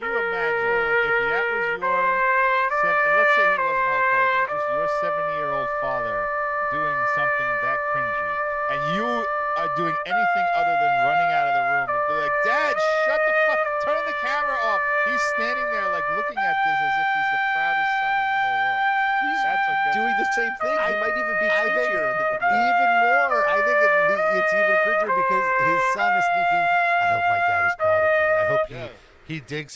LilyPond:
\new Staff \with { instrumentName = "trumpet" } { \time 4/4 \tempo 4 = 67 ais'2 c''4 d''4 | c''4 d''2.~ | d''2.~ d''16 f''8.~ | f''4~ f''16 d''4 dis''4 d''8.~ |
d''2~ d''16 g''4.~ g''16~ | g''2. dis''4~ | dis''4 f''4 d''4 dis''4 | c''4 f''2 dis''4 | }